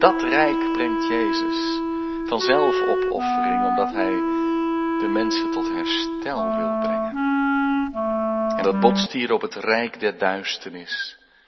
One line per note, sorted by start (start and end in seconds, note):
0.00 2.36 E4
2.37 3.14 F#4
3.14 3.92 B3
3.92 6.28 E4
6.33 7.11 A3
7.11 7.90 C#4
7.91 8.67 A3
8.67 9.06 G3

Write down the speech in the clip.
Dat rijk brengt Jezus. Van zelfopoffering, omdat hij de mensen tot herstel wil brengen. En dat botst hier op het rijk der duisternis.